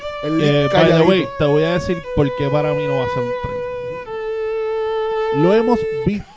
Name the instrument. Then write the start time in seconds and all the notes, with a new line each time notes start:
violin
0.00 D5
1.02 C#5
2.03 B4
4.05 A4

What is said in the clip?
el Eh, by the calladito. way, te voy a decir por qué para mí no va a ser un tren. Lo hemos visto.